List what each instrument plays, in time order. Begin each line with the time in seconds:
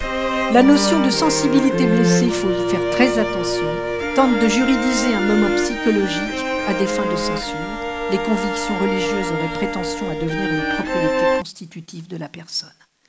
0.00 cello C4, viola G4, violin C5 D#5
0.54 cello G3, violin A#4 D5
1.12 cello D#3, violin C5
1.71 cello F3, viola F4, violin A4
2.27 cello A#2, violin A#4 D5
3.99 cello A#3, viola D4, violin F5
4.58 cello C4, viola D#4
5.14 cello D4, viola F4
5.68 cello D#4, viola D#4, violin G5
5.99 cello D4
6.30 cello C4, violin C5
6.60 cello A#3
6.85 cello G#3, violin F5
7.41 cello A#3, viola D4, violin A#4
10.27 viola D#4, cello D#4, violin G5
10.57 cello D4
10.84 cello C4, violin C5 A5